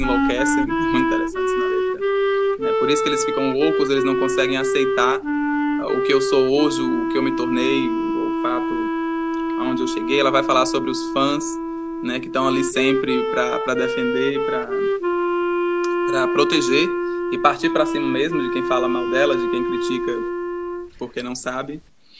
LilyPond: \new Staff \with { instrumentName = "clarinet" } { \time 4/4 \tempo 4 = 92 cis'8 d'8 e'4 fis'4 g'4 | a'4. g'8 fis'4 g'4 | d'4 g'4 e'2~ | e'1~ |
e'2. f'8 g'8 | a'4 ais'4 a'8 g'8 f'4~ | f'2. e'4 | f'1 | }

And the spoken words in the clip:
enlouquecem, é muito interessante isso na letra, né? Por isso que eles ficam loucos, eles não conseguem aceitar o que eu sou hoje, o que eu me tornei, o, fato aonde eu cheguei. Ela vai falar sobre os fãs, né, que estão ali sempre para defender, para para proteger e partir para cima mesmo de quem fala mal dela, de quem critica porque não sabe.